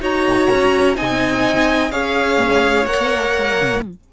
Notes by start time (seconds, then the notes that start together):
0.00 D#4 F#4 C#5 A#5
0.50 C#4
0.95 C4 D#4 D#5 G#5
1.91 C#4 G#4 C#5 F5
2.85 A#3 A#4 F#5